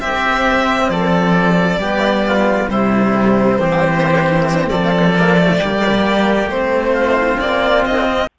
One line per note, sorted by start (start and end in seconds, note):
0.00 0.88 C4
0.00 1.79 C4
0.00 0.91 G4
0.00 0.89 E5
0.88 1.77 F3
0.88 1.80 A4
0.88 2.68 D5
1.77 2.66 G3
1.77 2.69 B3
1.77 2.25 G4
2.26 2.70 F4
2.69 3.58 C3
2.69 3.58 G3
2.69 3.59 E4
2.69 4.69 C5
3.58 4.70 E3
3.58 5.14 C4
3.58 4.70 G4
4.69 5.60 F3
4.69 5.57 A4
4.69 6.48 D5
5.14 5.36 A#3
5.37 5.60 A3
5.57 6.45 G3
5.57 6.51 A#3
5.57 6.91 G4
6.45 7.35 A3
6.45 8.27 C4
6.45 7.39 C5
6.93 8.27 F4
7.40 7.85 A#3
7.40 7.84 D5
7.85 8.27 C4
7.85 8.27 D#5